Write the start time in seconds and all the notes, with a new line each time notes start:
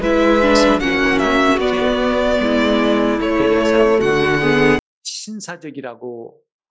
0.00 G#3 E4 B4 E5
0.42 D4
0.79 A#3 C#4 F#4 F#5
1.18 E5
1.58 B3 D5
2.39 G#3 E4
3.19 A3 C#5
4.00 D3 F#4 F#5
4.40 B3 G#4